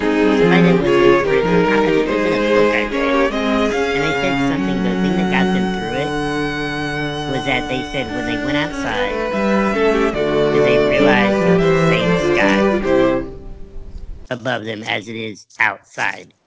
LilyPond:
<<
  \new Staff \with { instrumentName = "violin" } { \time 4/4 \tempo 4 = 145 gis'2 cis''4 ais'4~ | ais'4 c''2 cis''4 | dis''4 f''2 fis''4~ | fis''1~ |
fis''1~ | fis''2~ fis''8 e''4.~ | e''8 d''2.~ d''8 | e''4 d''2 c''4 | }
  \new Staff \with { instrumentName = "violin" } { \time 4/4 dis'4 f'8 g'8 gis'4 g'8 gis'8 | ais'8 g'8 gis'2~ gis'8 g'8 | gis'2. a'4~ | a'1~ |
a'1~ | a'4. b'2 a'8 | g'8 fis'2 a'8 b'4 | c''2 b'4 g'4 | }
  \new Staff \with { instrumentName = "viola" } { \time 4/4 c'2 f'4 dis'4~ | dis'2. cis'4 | c'4 cis'2.~ | cis'2 d'2~ |
d'1~ | d'2.~ d'8 cis'8~ | cis'8 a2 d'8 g'4~ | g'4 a'8 f'8 d'8 g'16 f'16 e'4 | }
  \new Staff \with { instrumentName = "cello" } { \time 4/4 gis8 g8 f4 cis4 dis8 f8 | g8 dis8 gis2 ais4 | gis4 cis'4 cis4 fis4~ | fis2 d2~ |
d2.~ d8 d'8~ | d'4 cis'8 b8 a8 g4 a8~ | a8 d2 g4 f8 | e4 f8 d8 g4 c4 | }
>>